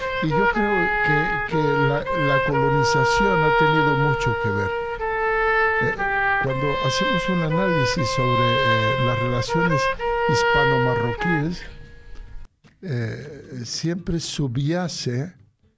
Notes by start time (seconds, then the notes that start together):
0.00 C5
0.30 A#4
0.53 G#4
1.51 A#4
2.05 C5
2.52 A#4
4.99 A4
5.97 G4
6.48 C5
7.49 B4
7.96 C5
9.47 A#4
9.69 C5
9.98 A#4
11.18 G#4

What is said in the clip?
Y yo creo que, la, colonización ha tenido mucho que ver. Eh, cuando hacemos un análisis sobre eh, las relaciones hispano-marroquíes, eh, siempre subyace